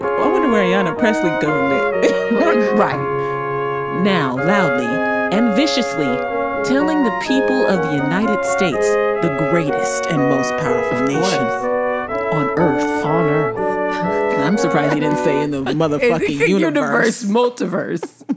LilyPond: <<
  \new Staff \with { instrumentName = "trumpet" } { \time 4/4 \tempo 4 = 124 cis''2 fis''4 f''4 | dis''2 cis''2~ | cis''4 f''4 gis''4 f''4~ | f''2 ais''4 gis''4 |
fis''4 f''4 dis''4 e''4 | fis''4 dis''4 e''4 fis''4 | d''4 e''4 fis''4 e''4 | d''4 e''4 fis''4 b'4 | }
  \new Staff \with { instrumentName = "horn" } { \time 4/4 gis'4 ais'4. c''8 cis''4~ | cis''8. ais'16 c''4 gis'2~ | gis'4 cis''4 dis''4 cis''4~ | cis''2. c''4 |
cis''8 dis''8 cis''4 c''4 cis''4~ | cis''4 b'2 cis''4 | b'4 a'2.~ | a'4 b'4 cis''4 fis'4 | }
  \new Staff \with { instrumentName = "trombone" } { \time 4/4 f'2 dis'4 f'4 | ais'4 gis'8 fis'8 f'2~ | f'4 gis'2.~ | gis'4 cis'4 fis'8 f'8 dis'4 |
cis'8 dis'8 f'8 fis'8 gis'2 | fis'2 gis'4 fis'4~ | fis'4 e'4 d'4 cis'4 | d'2 cis'4 d'4 | }
  \new Staff \with { instrumentName = "tuba" } { \time 4/4 cis'8 c'8 ais4 dis'4 ais8 gis8 | fis4 gis4 cis2~ | cis4 cis'4 c'4 cis'4~ | cis'8 b8 ais8 gis8 fis4 gis4 |
ais8 c'8 cis'4 gis4 cis'4 | ais4 b4 ais8 gis8 ais4 | b4 cis'4 d'4 a4 | fis4 gis4 ais4 b4 | }
>>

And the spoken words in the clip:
I wonder where Ayanna Pressley government right. now loudly and viciously telling the people of the United States, the greatest and most powerful nation course. on earth. On Earth. I'm surprised he didn't say in the motherfucking universe, multiverse.